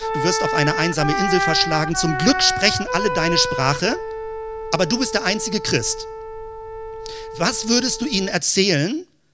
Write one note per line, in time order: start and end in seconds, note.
0.00 0.95 A4
0.96 1.91 G4
1.91 2.86 F#4
2.86 3.81 B4
3.81 8.32 A4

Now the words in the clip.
du wirst auf eine einsame Insel verschlagen, zum Glück sprechen alle deine Sprache, aber du bist der einzige Christ. Was würdest du ihnen erzählen,